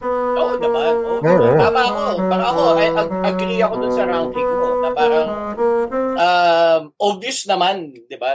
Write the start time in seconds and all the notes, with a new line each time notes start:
0.01 B3
0.59 A#3
1.25 B3
1.57 A#3
1.84 G#3
2.16 F#3
2.48 E3
3.08 F#3
3.71 B2
4.33 B3
4.97 A#3
5.25 G#3
5.56 A#3
5.90 C4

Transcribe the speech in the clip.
Oo naman. Oo, Oo. naman. Tama ako. Para ako, I ag- agree ako dun sa ranking mo na parang um, obvious naman, di ba?